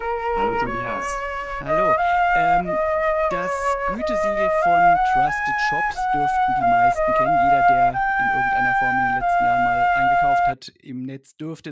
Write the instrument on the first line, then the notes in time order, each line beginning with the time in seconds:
flute
0.00 A#4
0.66 C#5
1.65 D#5
1.97 F5
2.64 D#5
3.30 C#5
3.99 D#5
4.62 F5
4.94 F#5
5.26 G#5
5.95 F#5
6.61 F5
6.94 D#5
7.25 F5
7.93 G5
9.20 F5